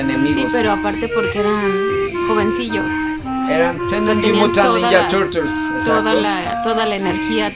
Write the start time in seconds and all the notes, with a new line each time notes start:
0.00 D#4
1.08 A#4
1.34 G#4
1.60 G4
2.10 F4
2.66 D#4
3.20 C4
3.75 F4
5.36 D#4
6.42 A#3
6.98 D#4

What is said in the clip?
enemigos. pero aparte porque eran jovencillos. Eran Teenage Mutant Ninja la- Turtles. exacto. Toda la, toda la energía,